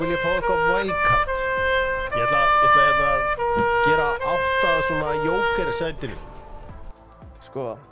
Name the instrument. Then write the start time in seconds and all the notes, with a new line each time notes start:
oboe
0.00 C5
0.41 A#4
0.87 D5
1.26 C5
2.10 D5
3.37 A#4
4.19 C5
5.05 A#4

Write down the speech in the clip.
vil ég fá eitthvað wildcard Ég ætla, ég ætla hérna að gera 8 svona jóker sætinu Sko,